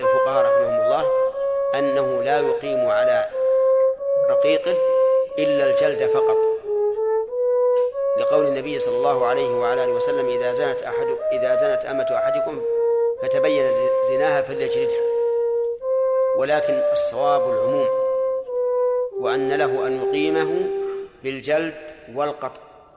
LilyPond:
\new Staff \with { instrumentName = "horn" } { \time 4/4 \tempo 4 = 91 c''8 cis''8 dis''8 c''8 cis''4. ais'8 | dis''4 c''4 cis''4 c''4 | cis''4 a'4 gis'8 a'8 b'4 | cis''4 b'2.~ |
b'8 ais'8 dis''4 e''4 ais'4 | c''2 ais'2 | c''4 d''4 c''2 | b'4 g'2. | }